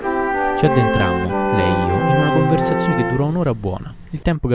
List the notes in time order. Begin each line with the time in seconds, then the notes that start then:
0.00 C4 E4 G4
0.31 B3 D4
0.63 A3 C4 C5
0.93 F#4
1.26 G3 D4 G4 B4
1.60 F3
1.87 E3 C4 C5
2.25 C3
2.56 F3 A4
2.85 F4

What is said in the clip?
Ci addentrammo, lei e io, in una conversazione che durò un'ora buona, il tempo che